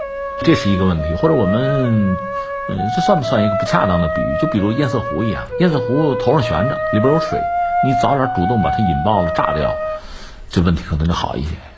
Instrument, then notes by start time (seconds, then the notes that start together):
flute
0.00 C#5
0.95 D#5
1.83 C#5
2.75 F#5
3.21 E5
3.64 D#5
4.56 C#5
5.49 B4
6.38 D#5
7.28 F5
8.20 F#5
9.10 D#5